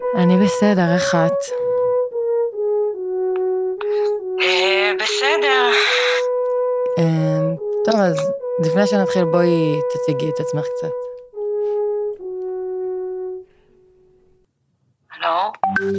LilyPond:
\new Staff \with { instrumentName = "horn" } { \time 4/4 \tempo 4 = 143 b'2 cis''4. b'8~ | b'4 ais'4 gis'4 fis'4~ | fis'4 gis'4 fis'2 | gis'2 b'2~ |
b'4 cis''4 gis'4 cis''4 | b'1~ | b'2. gis'4~ | gis'4 fis'2. | }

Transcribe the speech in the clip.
אני בסדר, איך את? אה, בסדר. אמ, טוב, אז לפני שנתחיל, בואי תציגי את עצמך קצת. הלו?